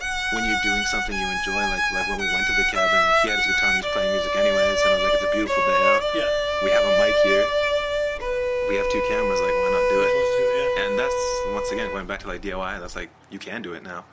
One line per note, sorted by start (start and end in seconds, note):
0.00 1.09 F#5
1.11 2.18 G#5
2.18 2.73 F#5
2.75 3.27 E5
3.27 3.82 F#5
3.82 5.45 D5
5.46 6.00 C#5
6.00 8.19 D5
8.20 12.01 B4